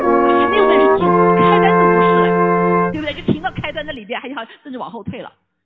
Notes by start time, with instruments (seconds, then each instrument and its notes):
0.00 tuba A#3, trombone C#4, horn F4, trumpet C#5
0.51 trombone D#4, horn G4
0.98 tuba F3, trombone F4, horn A4, trumpet C5